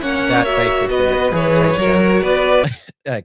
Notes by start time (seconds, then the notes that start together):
0.00 A#3 C#4 C#5 F#5
0.44 F#4 E5
0.89 B3 B4 D#5
1.31 E3 G#4 C#5
1.77 F#3 F#4 A#4
2.22 B3 B4 D5